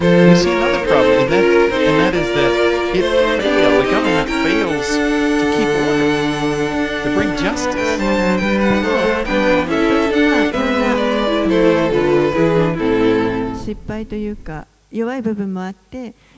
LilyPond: <<
  \new Staff \with { instrumentName = "violin" } { \time 4/4 \tempo 4 = 141 c''4 cis''4 c''4 ais'4 | c''4 d''2 c''4 | d''4 dis''8 f''8 g''4 fis''4~ | fis''1~ |
fis''2~ fis''16 g''8 a''4 g''16~ | g''16 fis''4. g''4 e''4 fis''16~ | fis''8. e''4 d''4~ d''16 c''4 | b'2 a'2 | }
  \new Staff \with { instrumentName = "violin" } { \time 4/4 a'4 ais'4 a'4 ais'4~ | ais'16 a'8. ais'2 c''4 | g'4. a'8 ais'8 a'4.~ | a'1~ |
a'4.~ a'16 b'4 c''4 b'16~ | b'8. c''4 b'4 a'4~ a'16~ | a'8. b'2~ b'16 a'4~ | a'4 gis'4 e'2 | }
  \new Staff \with { instrumentName = "viola" } { \time 4/4 f'2 dis'4 f'4 | dis'4 f'2~ f'8 dis'8 | d'4 dis'4 e'4 d'4~ | d'1~ |
d'1~ | d'8. a'4 d'4 e'4 d'16~ | d'8. b4.~ b16 e'4. | f'4 e'8 d'8 c'2 | }
  \new Staff \with { instrumentName = "cello" } { \time 4/4 f4 ais4 c'4 cis'4 | c'4 ais2 a4 | b4 c'4 cis'4 d'4~ | d'4 d2~ d8. d'16~ |
d'4~ d'16 cis'8 b8 a8 g8 fis8 g16~ | g8. a4 b4 cis'4 d'16~ | d'8. gis2~ gis16 a4 | d4 e4 a,2 | }
>>